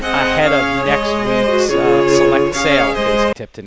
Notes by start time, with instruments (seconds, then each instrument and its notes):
0.00 cello C4, viola G#4, violin D#5 F#5
0.40 cello C#4, violin C#5 F5
0.85 cello G#3, violin D#5
1.25 violin C5
1.48 viola F#4
1.67 cello C#3, viola F4, violin G#4 C#5
2.51 cello C#4, viola G#4, violin C#5 F5
2.94 cello G#3, violin C5 D#5